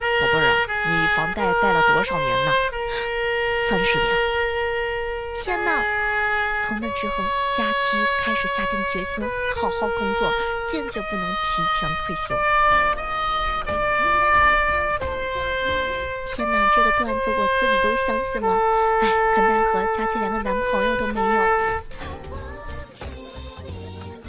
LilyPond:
\new Staff \with { instrumentName = "oboe" } { \time 4/4 \tempo 4 = 88 ais'4 gis'4 ais'4 c''4 | ais'1 | gis'2 cis''2~ | cis''4. b'8 ais'2 |
dis''2 d''4 dis''4 | d''2 c''2 | d''4 c''2 a'4~ | a'2 b'4 a'4 | }